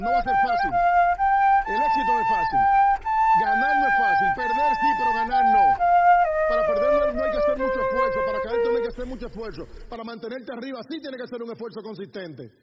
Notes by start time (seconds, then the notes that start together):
0.00 F5
0.25 G5
0.47 F5
0.58 G5
0.70 F5
1.17 G5
1.63 A5
2.51 G5
3.04 A5
3.45 G5
4.37 A5
5.30 G5
5.78 F5
6.24 D#5
6.66 D5
7.13 D#5
7.34 D5
7.58 C5
8.48 A#4